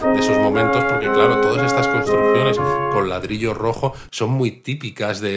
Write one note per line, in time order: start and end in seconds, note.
0.00 0.51 C4
0.00 0.51 D#4
0.00 3.08 G#4
0.00 0.51 D#5
0.51 1.02 C#4
0.51 1.03 C#4
0.51 1.02 F5
1.02 1.51 G#3
1.02 1.55 C4
1.02 1.54 F#5
1.51 2.03 C#4
1.51 2.07 C#4
1.51 2.06 F5
2.06 2.57 G#3
2.06 2.55 C4
2.06 2.57 D#5
2.55 3.09 C#3
2.55 3.07 F4
2.55 3.09 C#5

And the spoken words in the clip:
De esos momentos, porque claro, todas estas construcciones con ladrillo rojo son muy típicas de